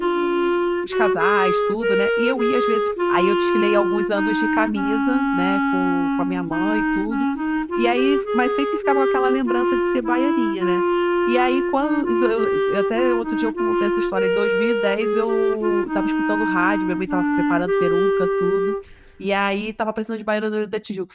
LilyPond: \new Staff \with { instrumentName = "clarinet" } { \time 4/4 \tempo 4 = 102 f'4. fis'8 gis'4 ais'4 | gis'4 f'2 dis'4 | cis'2. dis'4 | cis'8 dis'8 f'8 g'8 gis'4 g'4 |
f'4 e'4 f'2 | dis'8 f'8 g'4 f'8 dis'8 f'4 | ais'4. gis'8 g'8 f'8 dis'4~ | dis'4 d'4 g'2 | }